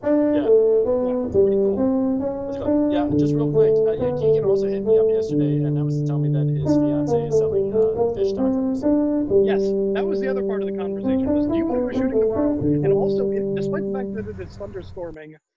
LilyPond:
\new Staff \with { instrumentName = "tuba" } { \time 4/4 \tempo 4 = 136 d'4 a4 b4 g4 | c'4 cis'4 d'4 d4 | a4 b8 a8 g4 a4 | d2. d'4 |
ais8 a8 g8 a8 ais8 g8 c'4 | d'4 g2.~ | g4 c'8 d'8 e'8 b8 c'8 a8 | d'8 d8 g2. | }